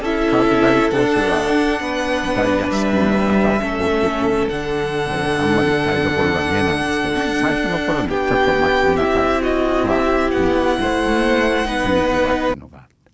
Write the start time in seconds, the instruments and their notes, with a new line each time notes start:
0.00 cello C#4, viola E4, violin A4 E5
0.90 cello D4, viola D4, violin F#5
1.80 cello B3, violin B4
2.70 cello G3, violin E5
3.60 cello A3, viola C#4, violin A4
4.48 cello D3, viola D4, violin F#5
7.15 cello D4
8.07 cello B3, violin G4 G5
8.96 cello C4, viola E4, violin E5
9.42 violin F#4 D#5
9.87 violin G4 E5
10.30 cello B3, violin F#5
10.80 cello A3, violin C5
11.65 cello B3, viola D#4, violin B4